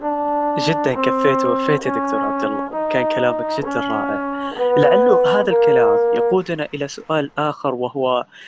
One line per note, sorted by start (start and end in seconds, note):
0.00 0.91 D4
0.95 1.81 C4
1.81 2.71 C#4
2.71 3.62 D#4
3.64 4.55 C#4
4.57 5.47 B3
5.47 6.38 A#3